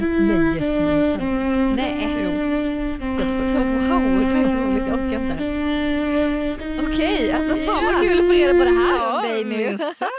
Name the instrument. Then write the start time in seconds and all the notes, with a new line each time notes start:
viola
0.00 E4
0.58 D4
1.18 C4
1.79 D4
2.99 C4
5.38 D4
6.59 D#4
7.79 F4